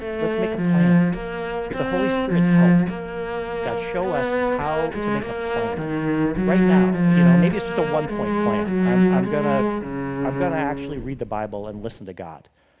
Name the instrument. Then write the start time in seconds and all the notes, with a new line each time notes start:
cello
0.00 A3
0.57 F3
1.13 A#3
1.73 C4
2.29 F3
2.88 A#3
4.03 B3
4.61 A#3
4.94 G#3
5.22 A#3
5.77 D#3
6.36 F#3
6.93 F3
7.51 A#3
8.08 G#3
8.66 F#3
9.23 G#3
9.81 C#3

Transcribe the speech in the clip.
let's make a plan. With the Holy Spirit's help, God, show us how to make a plan. Right now, you know, maybe it's just a one point plan. I'm, I'm going to I'm going to actually read the Bible and listen to God.